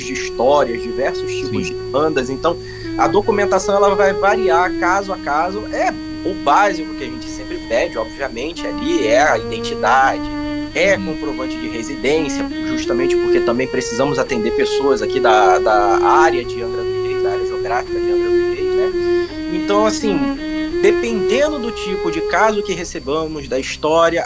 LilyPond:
\new Staff \with { instrumentName = "viola" } { \time 4/4 \tempo 4 = 84 fis'1 | e'8 fis'8 gis'4 fis'8 e'8 dis'4~ | dis'1 | d'4 ais4 d'4 dis'4~ |
dis'4 cis'8 dis'8 f'4 ais'4 | gis'4 fis'4 f'4 fis'4~ | fis'4 f'4 fis'8 f'8 dis'4 | cis'8 dis'8 f'8 fis'8 gis'2 | }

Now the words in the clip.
de histórias, diversos tipos Sim. de bandas, então a documentação ela vai variar caso a caso. É o básico que a gente sempre pede, obviamente, ali é a identidade, é uhum. comprovante de residência, justamente porque também precisamos atender pessoas aqui da, da área de Angra dos Reis, da área geográfica de Angra dos Reis, né? Então, assim, dependendo do tipo de caso que recebamos, da história,